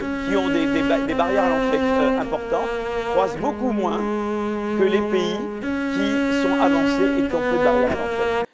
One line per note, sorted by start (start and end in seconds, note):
0.00 1.09 C#4
1.09 2.22 C4
2.22 3.35 A#3
3.39 5.61 G#3
5.61 7.30 C#4
7.30 7.87 B3
7.93 8.45 A#3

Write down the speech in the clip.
qui ont des, barrières à l'entrée euh, importantes croissent beaucoup moins que les pays qui sont avancés et qui ont peu de barrières à l'entrée.